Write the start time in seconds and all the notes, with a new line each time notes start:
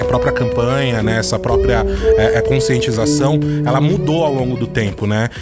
0.00 B3
1.02 F#3
1.49 G3
2.01 A3
2.99 D3
3.96 F#3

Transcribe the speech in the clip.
A própria campanha, né? Essa própria é, é, conscientização, ela mudou ao longo do tempo, né?